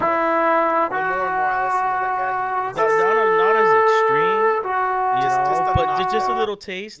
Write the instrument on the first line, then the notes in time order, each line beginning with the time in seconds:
trombone
0.00 E4
0.91 F#4
2.77 A4
4.63 F#4